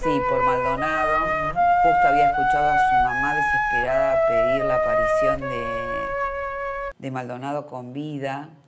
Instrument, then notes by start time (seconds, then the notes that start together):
flute
0.01 B4
0.76 D#5
1.55 F5
2.31 F#5
3.07 G#5
3.85 E5
4.58 D#5
5.40 C#5